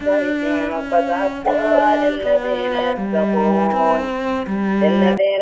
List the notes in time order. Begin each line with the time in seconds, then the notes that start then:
0.00 D4
0.71 C#4
1.46 D4
2.23 B3
2.96 G3
3.72 C4
4.46 G3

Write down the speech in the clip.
شيء فسأكتبها للذين يتقون. للذين